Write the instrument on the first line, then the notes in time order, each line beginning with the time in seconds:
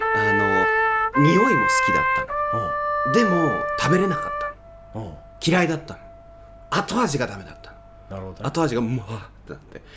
trumpet
0.00 A4
1.13 C5
2.28 D5
4.54 E5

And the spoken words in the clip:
あの、匂いも好きだったの。うん。でも、食べれなかったの。うん。嫌いだったの。後味がダメだったの。なるほどね。後味がもわーってなって